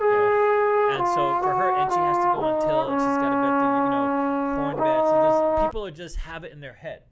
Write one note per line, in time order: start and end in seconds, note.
0.00 0.95 G#4
0.97 1.42 F4
1.42 1.89 F#4
1.89 2.36 F4
2.40 2.86 D#4
2.86 4.76 C#4
4.78 5.71 D#4